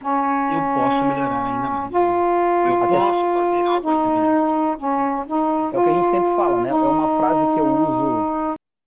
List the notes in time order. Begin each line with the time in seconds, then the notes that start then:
0.01 C#4
1.90 F4
3.81 D#4
4.77 C#4
5.26 D#4
5.72 F4
6.67 D#4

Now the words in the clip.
eu posso melhorar ainda mais. Uhum. Ou eu Até... posso fazer algo ainda melhor. É o que a gente sempre fala, né? É uma frase que eu uso